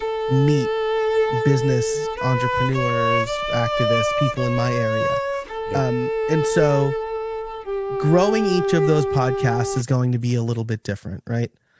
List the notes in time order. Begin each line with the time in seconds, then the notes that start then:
0.00 A4
2.17 B4
2.74 C#5
3.26 D5
4.36 C#5
5.48 A4
7.64 G4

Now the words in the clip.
meet business entrepreneurs, activists, people in my area. Yep. Um, and so growing each of those podcasts is going to be a little bit different, right?